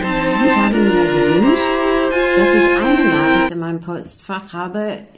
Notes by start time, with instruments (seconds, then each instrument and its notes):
0.00 cello C4, viola D#4, violin C5 A5
0.71 cello D4, viola F4, violin A#4 A#5
1.41 cello E4, viola G4, violin C5
2.10 cello F4, viola F4, violin G#5
2.80 cello C4, viola E4, violin G5
3.16 violin A#4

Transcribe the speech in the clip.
Mhm. Ich habe mir gewünscht, dass ich eine Nachricht in meinem Postfach habe,